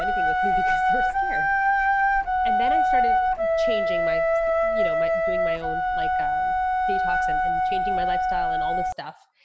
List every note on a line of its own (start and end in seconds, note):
0.00 1.11 F#5
1.13 2.24 G5
2.24 3.35 F#5
3.36 5.59 E5
5.61 8.92 F#5